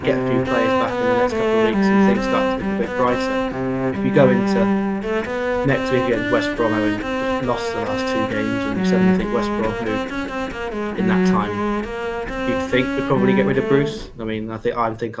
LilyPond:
\new Staff \with { instrumentName = "cello" } { \time 4/4 \tempo 4 = 137 c4 c'4 b4 a4 | g4 c'4 g8 b8 c'4 | c4 g2~ g8 a8 | b4 c'4 d'4 dis'4 |
c'4 ais4 c'4 cis'4 | fis4 gis4 ais8 c'8 cis'8 c'8 | ais8 gis8 fis4 gis4 ais4 | c'4 cis'4 g4 a4 | }